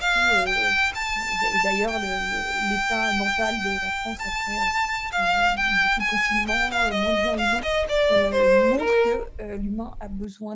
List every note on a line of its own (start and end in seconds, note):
0.00 0.46 F5
0.46 0.92 G5
0.94 1.87 A5
1.87 4.18 G5
4.18 5.11 A5
5.12 5.56 F5
5.56 5.99 G5
5.99 6.46 G#5
6.47 6.70 G5
6.71 6.90 F5
6.90 7.37 D#5
7.38 7.61 F5
7.63 7.86 D#5
7.88 8.31 D5
8.31 8.77 C5
8.78 9.25 A#4